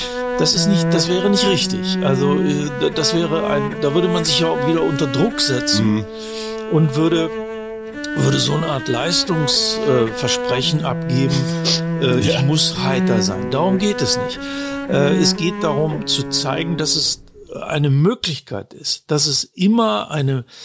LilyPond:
\new Staff \with { instrumentName = "cello" } { \time 4/4 \tempo 4 = 113 b4 e4 b4 fis4~ | fis4 b8 a8 gis4 a4 | b4 cis'4 d'4 a4~ | a2. d'4 |
e'8 dis'8 cis'8 b8 a4 b4 | e1 | fis4 b,4 b4 cis'4 | fis4 gis4 cis2 | }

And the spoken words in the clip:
das ist nicht, das wäre nicht richtig. Also äh, das wäre ein, da würde man sich ja wieder unter Druck setzen mhm. und würde würde so eine Art Leistungsversprechen äh, abgeben, äh, ja. ich muss heiter sein. Darum geht es nicht. Äh, es geht darum zu zeigen, dass es eine Möglichkeit ist, dass es immer eine